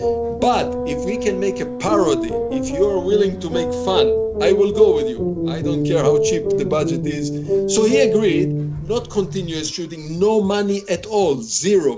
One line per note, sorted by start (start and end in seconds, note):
0.00 0.39 A#3
0.39 1.84 B3
1.87 2.28 E4
2.29 2.50 A#3
2.50 2.69 C4
2.69 3.08 C#4
3.08 3.49 F#3
3.51 3.92 B3
3.92 4.33 A3
4.33 4.74 G#3
4.74 5.15 A3
5.18 5.35 F3
5.35 5.55 E3
5.61 6.02 D3
6.02 6.43 A3
6.44 6.63 G3
6.63 6.81 F#3
6.81 7.01 E3
7.02 7.43 D3
7.47 7.88 G3
7.88 8.27 A3
8.27 8.68 D3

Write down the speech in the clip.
But if we can make a parody, if you are willing to make fun, I will go with you. I don't care how cheap the budget is. So he agreed not continuous shooting, no money at all, zero.